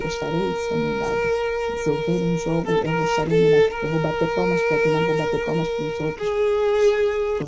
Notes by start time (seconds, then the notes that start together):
0.00 A#4
2.64 A4
2.85 A#4
3.30 A4
3.70 A#4
6.18 G#4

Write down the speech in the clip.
eu estarei só no lado se houver um jogo, eu vou estar no. Eu vou bater palmas para ti, não vou bater palmas para os outros. Eu